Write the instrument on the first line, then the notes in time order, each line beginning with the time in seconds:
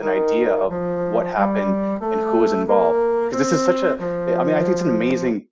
bassoon
0.00 D#3
0.69 F3
1.36 G3
1.99 A3
2.67 A#3
3.31 C4
3.98 F3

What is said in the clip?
an idea of what happened and who was involved. Because this is such a, I mean, I think it's an amazing